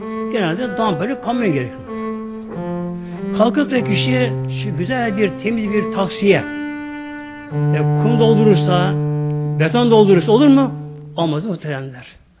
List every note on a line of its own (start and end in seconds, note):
0.00 0.62 A3
0.64 1.26 B3
1.26 1.87 C4
1.87 2.49 A3
2.54 3.16 F3
3.16 3.77 G3
3.77 5.02 C3
5.02 5.64 C4
5.64 6.27 A3
6.27 7.51 D4
7.51 11.26 D3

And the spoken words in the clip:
Genelde dampeli kamyon gerekiyor. Kalkıp da kişi şu güzel bir temiz bir taksiye e, kum doldurursa, beton doldurursa olur mu? Olmaz muhteremler.